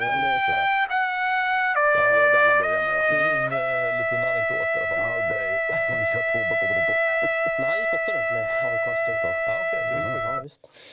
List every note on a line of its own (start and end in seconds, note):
0.00 0.87 G5
0.89 1.75 F#5
1.75 2.62 D5
2.62 3.49 D#5
3.50 10.44 E5